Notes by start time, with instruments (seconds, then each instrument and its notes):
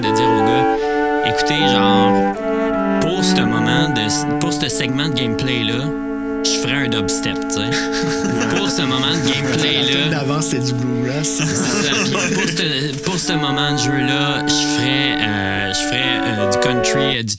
0.00 cello C#4, clarinet E4, horn A4, flute A5
0.38 flute G5
0.78 cello D4, clarinet D4, flute F#5
1.56 cello G3, horn B4, flute G5
2.34 cello A3, clarinet C#4, horn A4, flute E5
2.75 cello G3
3.08 cello F#3, clarinet D4, flute F#5
3.53 cello E3
3.90 cello D3
4.67 cello A3, clarinet C#4, flute E5
13.21 cello D3, clarinet D4, flute F#5
15.58 cello D4
15.98 cello C#4, clarinet E4
16.35 cello B3, clarinet F#4, horn D5
16.72 cello A3, horn C#5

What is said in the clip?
de dire aux gars, écoutez, genre, pour ce moment, de, pour ce segment de gameplay-là, je ferais un dubstep, tu sais. pour ce moment de La tune gameplay-là. d'avant, c'était du bluegrass. Pour, ce, moment de jeu-là, je ferais, euh, je ferais euh, du country, euh, du